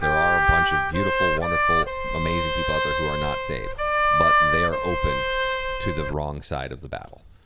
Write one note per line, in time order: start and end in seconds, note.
0.00 0.93 G4
0.93 1.40 C5
1.41 1.85 D5
1.85 3.74 C5
3.78 4.71 D5
4.71 6.12 C5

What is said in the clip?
There are a bunch of beautiful, wonderful, amazing people out there who are not saved, but they are open to the wrong side of the battle.